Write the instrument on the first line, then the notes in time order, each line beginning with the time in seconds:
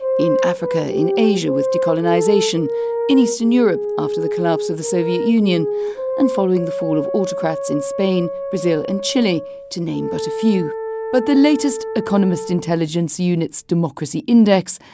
horn
0.00 C5
0.59 B4
0.84 G4
1.44 C5
1.99 A4
2.54 A#4
3.40 G#4
4.80 A#4
5.38 G#4
5.95 C5
6.51 C#5
9.91 A4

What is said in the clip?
in Africa, in Asia with decolonisation, in Eastern Europe after the collapse of the Soviet Union, and following the fall of autocrats in Spain, Brazil, and Chile, to name but a few. But the latest Economist Intelligence Unit's Democracy Index